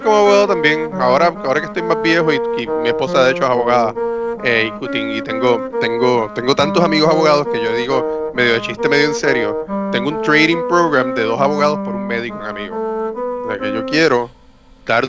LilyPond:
\new Staff \with { instrumentName = "bassoon" } { \time 4/4 \tempo 4 = 137 cis'8 c'8 ais4 fis4 gis4 | a4 ais4 dis4 f4 | ais,4 ais4 gis4 cis'4 | c'4 ais4 gis4 g4 |
f4 ais4 dis4 gis4 | ais4 dis4 g4 a4 | b4 c'4 g2 | gis4 a4 b4 c'4 | }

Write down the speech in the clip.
como abogado también. Ahora, ahora que estoy más viejo y, y mi esposa de hecho es abogada eh, y, y tengo, tengo, tengo tantos amigos abogados que yo digo medio de chiste, medio en serio. Tengo un trading program de dos abogados por un médico en amigo. O sea que yo quiero dar